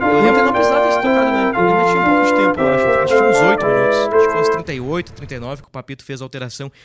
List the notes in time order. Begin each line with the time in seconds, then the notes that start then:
0.00 D4 F4 A4 F5
0.28 C4
0.52 A#3 D5 G5
1.02 C4 E4 C5
1.29 A#4
1.52 F3 F4 A4 F5
2.03 D4 B4
2.56 C4 G4 C5 E5
2.85 A#3
3.08 A3 C4 F5
3.33 D4
3.57 G#3 E4 B4 D5
4.10 A3 A4 C5